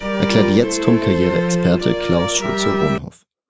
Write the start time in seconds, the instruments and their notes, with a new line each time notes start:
0.00 cello G3, viola G4, violin A#4 D5
0.28 viola F4
0.60 cello A3, viola E4, violin A4 C5
1.17 cello F3, viola F4
1.79 cello A#3, violin A#4 D5
2.38 cello G3, viola G4, violin E5